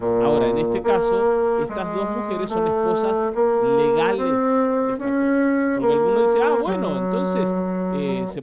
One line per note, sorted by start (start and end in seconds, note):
0.00 0.81 A#2
0.83 1.67 A#3
1.69 2.48 G#3
2.48 3.31 A3
3.34 4.17 A#3
4.17 4.98 C4
4.98 5.81 C#4
5.81 6.64 A#3
6.66 8.32 F#3